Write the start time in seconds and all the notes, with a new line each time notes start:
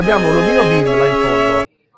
0.00 C4 G#4 D#5 G#5
0.84 C#4 C#5 E5